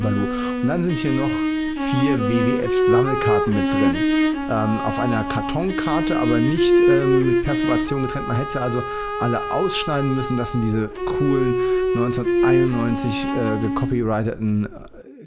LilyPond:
\new Staff \with { instrumentName = "viola" } { \time 4/4 \tempo 4 = 137 b2 dis'2 | cis'4 b4 fis'4 gis'4 | cis'4 dis'4 cis'2~ | cis'4 dis'2 f'4 |
fis'8 f'8 dis'4 gis'2~ | gis'1~ | gis'4 fis'2. | f'4 cis'2. | }